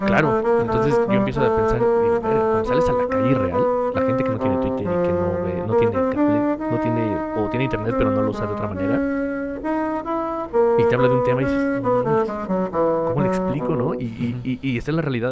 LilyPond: \new Staff \with { instrumentName = "bassoon" } { \time 4/4 \tempo 4 = 137 g8 a8 ais8 a8 ais8 g8 a4 | ais4 a4 b4 c'4 | b4 c'4 c4 f4~ | f4 ais8 c'8 d'4 dis'4~ |
dis'2 c'4 gis4 | cis'2 dis'4 e'4 | ais4 b4 cis'4 b8 a8 | gis8 fis8 e4 fis4 b,4 | }